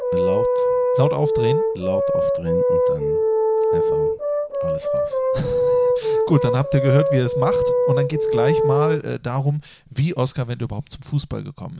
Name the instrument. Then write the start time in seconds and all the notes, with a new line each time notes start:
horn
0.00 B4
1.17 A4
1.80 C#5
2.43 B4
2.98 A4
4.19 D5
4.50 C#5
4.81 D5
5.11 C5
5.41 B4
6.01 A4
6.29 B4
6.61 C#5
7.22 B4
8.11 A4